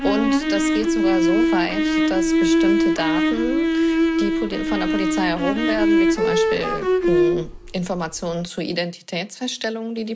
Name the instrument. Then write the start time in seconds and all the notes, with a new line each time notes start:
viola
0.00 C#4
0.40 D#4
0.84 E4
1.71 D#4
2.12 E4
2.98 D#4
3.35 E4
4.51 D#4
5.37 C#4
5.56 D#4
5.76 E4
6.16 A4
6.62 G#4
6.81 F#4
7.01 F4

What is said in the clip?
Und das geht sogar so weit, dass bestimmte Daten, die von der Polizei erhoben werden, wie zum Beispiel hm, Informationen zu Identitätsfeststellungen, die die